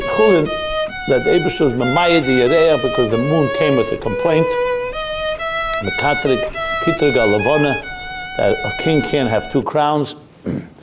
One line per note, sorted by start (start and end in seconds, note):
0.00 0.44 C#5
0.45 0.88 D#5
0.88 1.78 F#5
1.80 2.22 F5
2.22 2.44 F#5
2.46 2.67 E5
2.67 3.11 D#5
3.11 4.01 C#5
4.04 4.92 B4
4.92 5.37 D#5
5.38 5.83 E5
5.83 6.25 F#5
6.25 6.47 D#5
6.54 6.98 E5
6.98 7.38 F#5
7.38 7.82 G#5
7.82 9.61 F#5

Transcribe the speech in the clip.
Chulin, that Abish was Mamayah the Yereya because the moon came with a complaint. Mekatrik, Kitrig Lavona, that a king can't have two crowns,